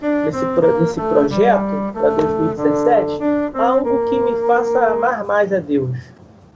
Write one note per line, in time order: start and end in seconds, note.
0.01 0.32 D4
0.32 0.61 C4
0.61 0.93 A#3
0.97 1.29 A3
1.29 1.93 G3
1.94 2.56 A3
2.56 3.18 D3
3.18 3.50 D4
3.53 3.83 C4
3.83 5.09 A#3